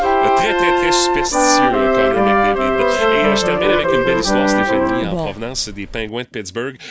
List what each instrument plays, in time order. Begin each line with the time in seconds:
0.00 bassoon E4, clarinet G4, oboe C5, flute G5
0.43 bassoon F4, clarinet F4, flute A5
1.29 bassoon B3, clarinet D4, oboe D5, flute G5
1.69 bassoon C4, clarinet G4, oboe C5, flute E5
2.13 bassoon G3, oboe D5, flute F5
2.54 bassoon C4, oboe C5, flute E5
2.77 bassoon B3
2.96 bassoon A3, clarinet A4
3.21 bassoon G3
3.41 bassoon F3, flute D5
3.60 bassoon D3, clarinet G4, oboe B4
3.69 clarinet F4
3.81 bassoon E3, clarinet G4, oboe C5, flute C5
4.04 bassoon F3, clarinet F4, flute A4
4.12 clarinet E4
4.24 bassoon G3, clarinet D4, oboe G4, flute B4
4.64 bassoon C3, clarinet E4, flute C5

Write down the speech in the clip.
euh, très, très, très superstitieux, euh, Connor McDavid. Et euh, je termine avec une belle histoire, Stéphanie, en Bon. provenance des Pingouins de Pittsburgh.